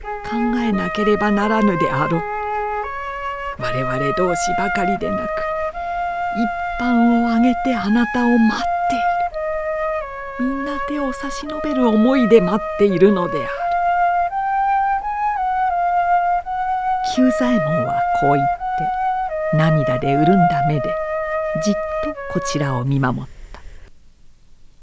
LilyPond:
\new Staff \with { instrumentName = "flute" } { \time 4/4 \tempo 4 = 84 gis'4 dis''4 c''4 gis'4 | cis''4 dis''4 f''4 dis''4 | f''2. gis''4 | f''4 dis''4 cis''2 |
dis''2 cis''4 f''4 | g''4 gis''8 fis''8 f''4 fis''4 | dis''4 f''4 fis''4 dis''4 | f''4 dis''2 cis''4 | }